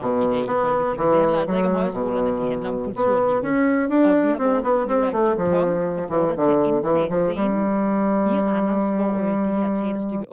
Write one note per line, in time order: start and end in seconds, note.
0.01 0.46 B2
0.46 0.95 B3
0.97 1.46 E3
1.47 1.92 F#3
1.92 2.90 B2
2.95 3.41 B3
3.41 3.89 C#4
3.89 4.38 D4
4.38 4.62 C4
4.62 4.87 B3
4.87 5.12 C4
5.12 5.36 A3
5.36 6.08 F3
6.08 6.33 E3
6.36 6.82 D3
6.82 7.06 E3
7.10 7.34 F3
7.35 10.24 G3